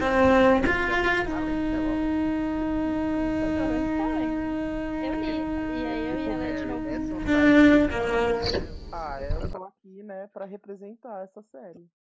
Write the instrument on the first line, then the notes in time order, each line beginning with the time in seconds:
cello
0.00 C4
0.66 F4
1.25 D#4
7.26 D4
7.90 A#3